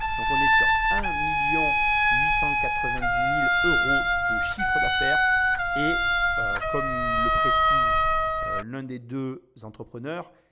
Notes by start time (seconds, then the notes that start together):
0.00 A5
1.03 G#5
3.01 F5
4.58 F#5
5.57 F5
6.60 D#5